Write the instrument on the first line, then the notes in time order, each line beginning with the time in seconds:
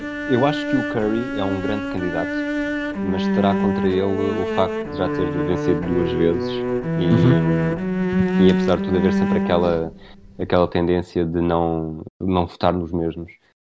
cello
0.00 D4
1.02 C#4
1.98 D4
2.94 G3
3.90 A3
4.85 D3
5.85 B2
6.82 E3
7.77 F#3
8.74 G3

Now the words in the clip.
eu acho que o Curry é um grande candidato, mas terá contra ele o facto de já ter vencido duas vezes e, uhum. e apesar de tudo haver sempre aquela aquela tendência de não, não votar nos mesmos.